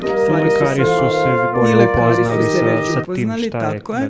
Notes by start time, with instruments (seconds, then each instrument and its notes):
0.00 tuba G3, horn A#4, trumpet D#5
0.06 trombone A#3
0.77 tuba A3, trombone F4, horn C5, trumpet F5
1.52 tuba A#3, horn A#4, trumpet D5
2.28 tuba D#3, trombone G4, trumpet D#5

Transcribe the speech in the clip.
stvari I su se su malo... se bolje upoznali se sa, sa tim šta tako je, je.